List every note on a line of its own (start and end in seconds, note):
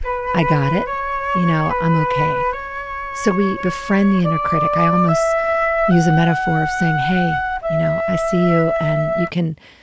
0.03 0.86 B4
0.86 1.69 C#5
1.69 2.52 B4
2.52 4.21 C#5
4.23 5.07 D5
5.07 5.90 E5
5.90 7.59 F#5
7.61 9.30 E5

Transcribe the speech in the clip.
I got it. You know, I'm okay. So we befriend the inner critic. I almost use a metaphor of saying, Hey, you know, I see you and you can